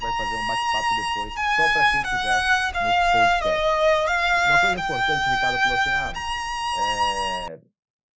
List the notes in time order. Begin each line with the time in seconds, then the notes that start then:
0.00 A#5
1.36 G#5
2.04 F#5
2.74 F5
3.41 D#5
4.07 F5
4.77 G5
6.14 A#5